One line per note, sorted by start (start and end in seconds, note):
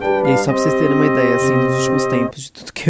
0.00 0.48 G3
0.00 0.46 D4
0.00 0.47 B4
0.00 0.23 G5
0.24 0.47 F5
0.47 1.40 C4
0.47 2.31 C4
0.47 2.31 G4
0.47 2.31 D#5
1.40 1.86 C3
1.87 2.31 C4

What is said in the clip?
E aí, só pra vocês terem uma ideia, assim, nos últimos tempos, de tudo que